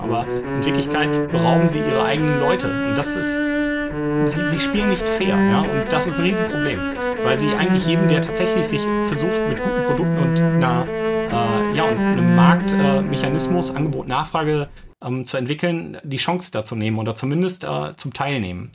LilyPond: \new Staff \with { instrumentName = "cello" } { \time 4/4 \tempo 4 = 138 a,8 b,8 cis4 d4 e4 | a4 b4 cis'4 d'4~ | d'4 d4 d'8 cis'8 b8 a8 | g4 a8 b8 cis'8 a8 d'8 cis'8 |
b8 a8 gis8 fis8 e4 a4 | gis4 a4 b4 e4~ | e4 a4 gis4 a8 g8 | f4 g4 c2 | }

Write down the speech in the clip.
Aber in Wirklichkeit berauben sie ihre eigenen Leute. Und das ist sie, sie spielen nicht fair, ja, und das ist ein Riesenproblem, weil sie eigentlich jedem, der tatsächlich sich versucht, mit guten Produkten und einer, äh, ja, und einem Marktmechanismus, äh, Angebot, Nachfrage ähm, zu entwickeln, die Chance dazu nehmen oder zumindest äh, zum Teilnehmen.